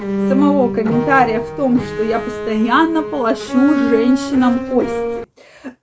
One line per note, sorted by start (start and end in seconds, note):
0.00 0.87 G3
0.89 1.76 D#3
1.77 3.47 G#3
3.47 4.34 C#4
4.36 4.79 C4
4.81 5.24 A#3